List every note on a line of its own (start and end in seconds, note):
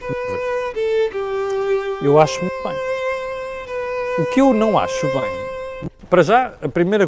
0.00 0.73 B4
0.74 1.10 A4
1.12 2.22 G4
2.22 3.66 C5
3.66 4.39 B4
4.40 5.87 C5